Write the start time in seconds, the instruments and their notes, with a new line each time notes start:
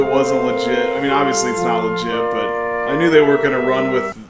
0.00 tuba A3, trombone C4, horn C5, trumpet F5
0.52 horn A#4
1.05 tuba G3, trombone F4, horn A4
1.56 tuba F3
2.07 tuba A#3, horn A#4, trumpet D5
3.10 tuba A3, trombone G4, trumpet E5
3.63 tuba G3